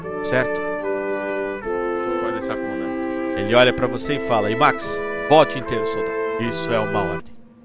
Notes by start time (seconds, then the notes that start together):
0.00 F#3 D4 A4 D5
0.79 G3 G4 B4
1.61 A3 C4 F4 A4
2.05 B3
2.40 C4 E4 G4
4.00 E4 A4 E5
4.81 G#3 B4 D5
5.62 A3 A4 C5
6.42 E3 G4 B4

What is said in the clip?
certo? Pode deixar, comandante. Ele olha pra você e fala: E Max, volte inteiro, soldado. Isso é uma ordem.